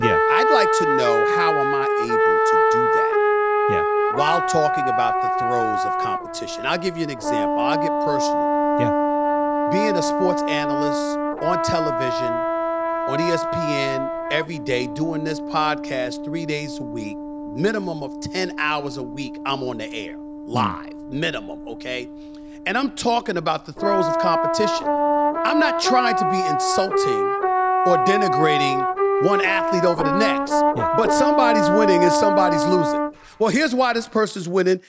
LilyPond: \new Staff \with { instrumentName = "trombone" } { \time 4/4 \tempo 4 = 58 a'4 gis'4 a'4 gis'4 | fis'2 e'4 d'4~ | d'2. e'4~ | e'2 d'2~ |
d'1~ | d'2. e'4 | d'8 e'8 fis'4 g'8 fis'4. | g'8 e'8 cis'8 d'16 e'16 d'2 | }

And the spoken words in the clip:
Yeah. I'd like to know how am I able to do that? Yeah. While talking about the throes of competition. I'll give you an example. I'll get personal. Yeah. Being a sports analyst on television, on ESPN every day, doing this podcast three days a week, minimum of 10 hours a week, I'm on the air hmm. live, minimum, okay? And I'm talking about the throes of competition. I'm not trying to be insulting or denigrating one athlete over the next. Yeah. But somebody's winning and somebody's losing. Well, here's why this person's winning.